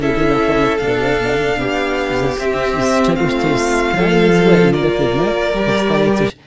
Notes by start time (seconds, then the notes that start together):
0.00 C#4 E4 A4 E5
0.77 D4 F5
1.57 B3 G4
2.37 C4 E5
3.15 A3 F4 F5
3.94 F3 F4 A4
4.72 A#3 A#4 D5
5.53 G3 G4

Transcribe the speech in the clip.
jedyna forma, którą ja znam, gdzie ze, z czegoś, co jest skrajnie złe i negatywne, powstaje coś